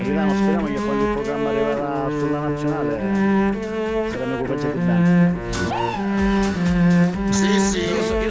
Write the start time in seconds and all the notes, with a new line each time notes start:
0.00 G3
0.61 G#3
1.18 A3
1.79 D3
2.98 G3
3.53 A3
4.15 A#3
4.47 D3
4.75 F3
5.34 A#2
5.94 G3
6.54 F3
7.14 G3
7.73 A3